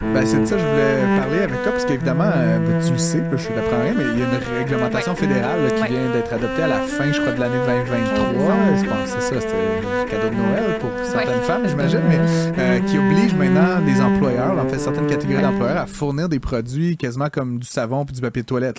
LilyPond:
\new Staff \with { instrumentName = "cello" } { \time 4/4 \tempo 4 = 122 a,4 a4 g8 a8 b4 | e2. a4 | d'8 c'8 ais8 a8 ais8 g8 a4 | ais4 c'4 d'4 b4 |
c'4 g4 c'8 b8 a4 | b8 a8 g8 a8 b2 | e4. fis8 g4 fis4 | g4 c4 d4 g4 | }